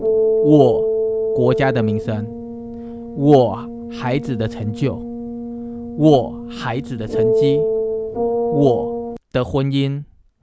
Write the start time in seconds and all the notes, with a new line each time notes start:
0.00 A3
2.02 A#3
7.11 A3
8.14 A#3